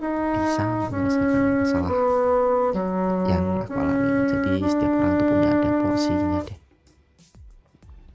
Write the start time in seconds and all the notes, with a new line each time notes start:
0.00 D#4
0.90 C#4
1.86 B3
2.73 F#3
3.68 C#4
4.59 D4